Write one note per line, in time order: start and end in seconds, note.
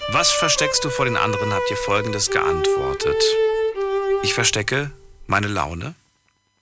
0.00 0.56 D5
0.56 0.73 C5
0.73 2.23 B4
2.27 2.99 G4
2.99 3.74 A4
3.74 4.49 G4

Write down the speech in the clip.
Was versteckst du vor den anderen? Habt ihr folgendes geantwortet. Ich verstecke meine Laune.